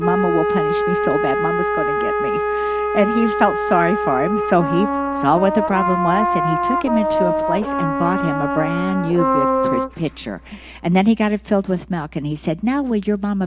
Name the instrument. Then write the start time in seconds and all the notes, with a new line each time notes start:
trombone
0.00 G#4
4.58 C#4
5.33 D#4
5.71 F4
6.85 D#4
7.62 C#4
9.14 C4